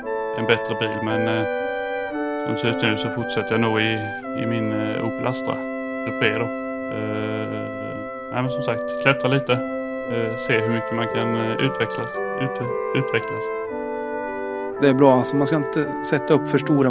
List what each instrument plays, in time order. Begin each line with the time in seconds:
0.00 tuba A3, trombone E4, horn C#5, trumpet A5
1.06 tuba B3, trombone B4, horn D5, trumpet G5
1.59 tuba C#4
2.09 tuba D4, trombone A4, trumpet F#5
2.66 tuba C4
3.17 tuba B3, trombone G4, trumpet G5
4.21 tuba C4, horn C5, trumpet E5
8.40 tuba B3, horn D5, trumpet D5
9.48 tuba C4, horn C5, trumpet E5
10.05 tuba B3
10.52 tuba A3, trombone A4
11.09 tuba G3
11.57 tuba F#3, trumpet D5
12.12 tuba G3, trombone F#4, horn B4
12.62 tuba A3, trombone G4, trumpet C5
13.19 trombone E4, horn A4
13.67 tuba B3, trombone D4, trumpet B4
14.23 horn G4
14.74 tuba C4, trombone E4, trumpet A4
15.29 tuba A3
15.82 tuba D4, trombone D4, horn F#4
16.30 tuba D3
16.60 trombone C4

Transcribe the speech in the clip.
en bättre bil, men eh, som det ser ut nu så fortsätter jag nog i, i min eh, Opel Astra, Grupp B då. Eh, nej, men som sagt, klättra lite, eh, se hur mycket man kan eh, utvecklas. Ut, utvecklas. Det är bra, alltså man ska inte sätta upp för stora